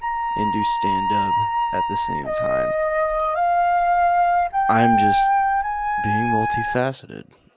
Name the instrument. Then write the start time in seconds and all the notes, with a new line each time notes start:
flute
0.00 A#5
2.24 D#5
3.35 F5
4.51 G5
5.62 G#5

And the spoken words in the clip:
and do stand up at the same time. I'm just being multifaceted